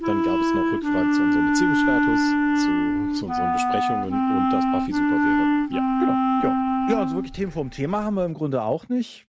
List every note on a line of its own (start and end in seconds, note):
0.00 0.81 E4
0.81 3.24 D4
3.25 4.06 B3
4.08 4.89 C4
4.89 5.68 D4
5.68 7.30 C4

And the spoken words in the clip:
Dann gab es noch Rückfragen zu unserem Beziehungsstatus, zu, zu unseren Besprechungen und dass Buffy super wäre. Ja. Genau. Ja. Ja, also wirklich Themen vom Thema haben wir im Grunde auch nicht.